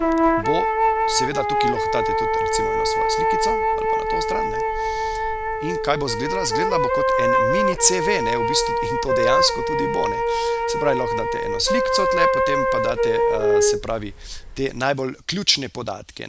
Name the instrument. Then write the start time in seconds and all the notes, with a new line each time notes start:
flute
0.00 E4
0.43 A4
1.30 G#4
1.74 A4
6.05 A#4
6.49 A4
6.69 B4
6.88 C5
7.77 A#4
9.07 C5
9.47 A#4
11.65 C5
12.95 A#4
13.38 G#4